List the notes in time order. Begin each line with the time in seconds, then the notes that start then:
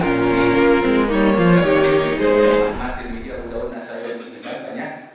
0.00 A#2 C#4 F4 A#4
0.56 A#3
0.81 G#3 C4
1.05 A#3 D#4 C#5
1.13 G3
1.37 F3 F4
1.62 D#3 D#4 G4
2.18 G#3 G#4 C5